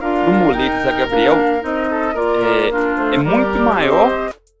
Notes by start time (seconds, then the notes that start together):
0.00 D4 F4 A#4 F5
0.52 D#4 G5
1.09 A#3 D4 F5
1.60 C4 D#4 D#5
1.90 A4
2.14 A#3 F4 A#4 D5
2.70 D4 F4 A#4
2.96 A3 C5
3.23 G3 G4 A#4 D5
3.76 C4 C5 D#5